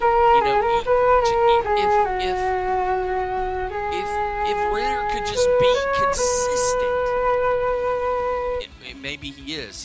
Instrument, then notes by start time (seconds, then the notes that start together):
flute
0.01 A#4
0.41 G#4
0.61 A#4
0.85 B4
1.21 A#4
1.65 G#4
2.05 F#4
3.70 G#4
5.34 B4
5.74 C#5
6.16 B4